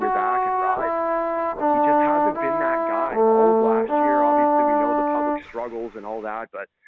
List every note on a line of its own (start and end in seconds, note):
0.00 0.77 F#4
0.79 1.56 E4
1.59 2.34 D4
2.34 3.11 E4
3.13 3.88 A3
3.88 5.42 D4